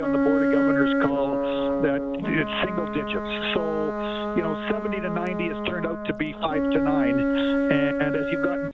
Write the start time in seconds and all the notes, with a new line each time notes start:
0.00 C#4
1.11 C#3
2.21 G#3
6.48 C#4